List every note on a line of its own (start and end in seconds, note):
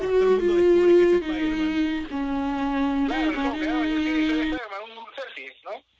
0.00 0.39 F#4
0.39 1.21 F4
1.21 2.05 D#4
2.10 3.10 C#4
3.10 3.31 D#4
3.34 3.53 C#4
3.53 4.57 D#4